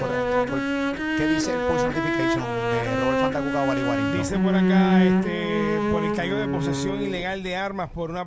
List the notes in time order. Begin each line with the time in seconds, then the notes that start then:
0.00 B3
0.48 C#4
0.97 D#4
1.44 B3
1.94 E4
2.39 A#3
2.85 C4
3.33 C#4
4.33 F#3
5.23 G#3
6.19 C#3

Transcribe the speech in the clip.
Corre- a diablo. col- ¿Qué dice el push notification, eh, Robert Fantacuca o Ali Warrington? Dice por acá, este, por el cargo de posesión ilegal de armas por una